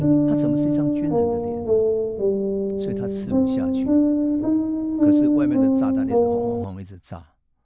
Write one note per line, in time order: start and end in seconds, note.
0.00 1.10 D4
1.10 1.65 A#3
1.65 2.18 A3
2.18 3.29 G3
3.31 3.86 C4
3.86 4.41 D4
4.42 4.98 D#4
4.98 5.54 D4
5.54 6.09 C4
6.10 6.64 A#3